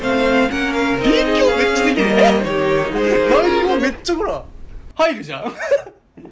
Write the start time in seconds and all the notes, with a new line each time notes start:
0.00 A3 C4 C5 F5
0.49 A#3 C#4 A#4 F#5
0.72 F5
0.97 C4 D#4 D#5
1.25 G#4
1.46 C#4 F5
1.73 C4
1.94 G3 A#3 A#4 D#5
2.41 D#3 D#4 C#5
2.47 G4
2.91 G#3 G#4 C5
3.17 A#3
3.40 C#4 F4 A#4
3.64 A#3 C#4 C5
3.79 C#5